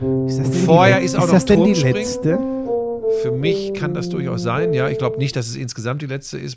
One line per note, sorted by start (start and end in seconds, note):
0.00 0.75 C3
0.75 1.51 C4
1.51 2.26 B3
2.29 2.65 C4
2.65 3.01 A#3
3.01 3.39 A3
3.42 3.79 G3
3.79 4.54 F3
4.54 5.30 A3